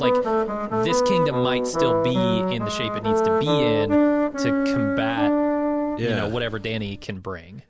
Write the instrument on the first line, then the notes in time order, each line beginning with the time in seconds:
bassoon
0.00 B3
0.24 A3
0.47 G#3
0.70 A3
0.87 B3
1.29 B2
1.72 E3
2.13 F#3
2.59 G#3
3.02 A3
3.44 D3
3.88 D4
4.33 C#4
5.15 D4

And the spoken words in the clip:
Like this kingdom might still be in the shape it needs to be in to combat. You know whatever Dany can bring.